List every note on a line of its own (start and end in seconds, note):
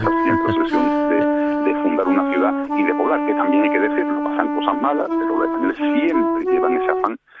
0.01 0.69 E4
0.69 2.02 D4
2.02 2.67 C#4
2.67 5.03 D4
5.05 5.72 E4
5.76 6.09 D4
6.10 6.43 E4
6.43 7.07 F#4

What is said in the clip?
esa siempre obsesión de, de, fundar una ciudad y de poblar, que también hay que decirlo, pasan cosas malas, pero los españoles siempre llevan ese afán